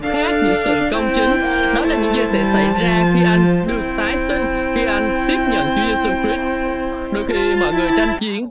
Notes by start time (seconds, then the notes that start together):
0.00 D4 A4 F5
0.91 C4 E4 C5 G5
1.40 A#3
1.83 A3 A5
2.30 G3
2.76 F3 F4
3.65 C4 E4 G5
7.28 F4 A5
7.72 E4